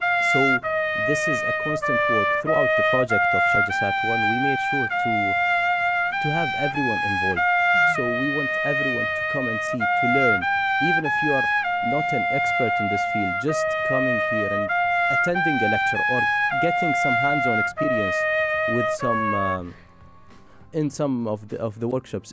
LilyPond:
\new Staff \with { instrumentName = "trumpet" } { \time 4/4 \tempo 4 = 98 f''4 dis''2 d''4 | dis''4 f''4 g''2 | f''2 g''4 gis''4 | f''4 dis''2. |
f''4 g''4 gis''4 f''4~ | f''2 dis''2 | f''4 g''4 gis''4 f''4~ | f''4 dis''2 cis''4 | }